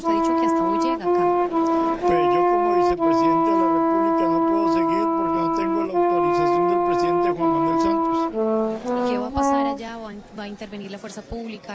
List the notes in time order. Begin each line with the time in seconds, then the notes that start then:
0.00 E4
0.99 F4
1.48 E4
1.98 F4
2.95 E4
5.88 F4
7.35 E4
8.29 A3
8.81 B3
9.30 C#4